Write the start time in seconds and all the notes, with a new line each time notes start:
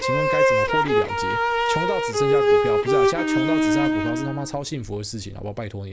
0.00 C5
0.68 A#4
0.87 G#4
1.08 A#4
2.12 G#4
2.85 G4
3.16 D#4